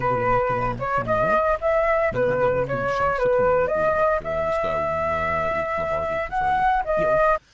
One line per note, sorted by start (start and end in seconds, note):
0.00 0.76 B4
0.79 1.05 C#5
1.06 1.58 D#5
1.60 2.13 E5
2.13 2.66 B4
2.67 3.18 C#5
3.18 3.67 B4
3.67 4.20 D#5
4.23 6.30 E5
6.30 6.82 F#5
6.84 7.37 D#5